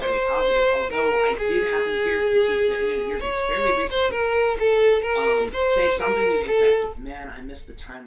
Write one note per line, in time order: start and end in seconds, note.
0.00 0.90 C5
0.90 1.36 A#4
1.38 3.20 G#4
3.20 3.89 C#5
3.90 4.11 C5
4.11 4.57 A#4
4.59 5.02 A4
5.02 5.48 A#4
5.53 5.98 C5
5.98 6.44 A#4
6.47 6.93 A4